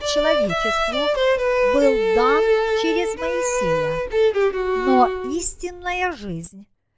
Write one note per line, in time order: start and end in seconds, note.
0.00 0.45 D5
0.49 0.92 E5
0.92 1.15 D5
1.15 1.37 C5
1.37 1.80 B4
1.80 3.16 A4
3.16 4.07 B4
4.11 4.34 A4
4.34 4.53 G4
4.53 5.44 F#4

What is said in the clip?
человечеству, был дан через Моисея, но истинная жизнь,